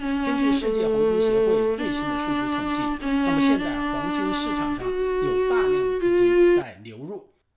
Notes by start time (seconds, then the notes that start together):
0.00 C#4
0.61 A3
1.78 D4
3.01 C#4
3.58 D4
4.80 F#4
6.00 F4